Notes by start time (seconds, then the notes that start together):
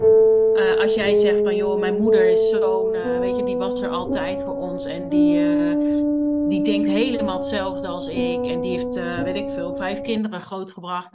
0.00 A3
1.01 G#3
2.02 A3
3.03 B3
4.08 C#4
5.09 D4
7.10 C#4
8.15 B3
9.17 C#4